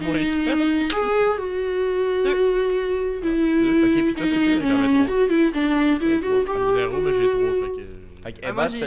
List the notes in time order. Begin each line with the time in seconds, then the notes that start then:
0.00 D#4
0.91 G#4
1.37 F#4
3.22 E4
4.16 D#4
4.60 C#4
5.07 F#4
5.29 E4
5.53 D4
6.00 E4
6.22 F#4
6.47 G4
6.91 F#4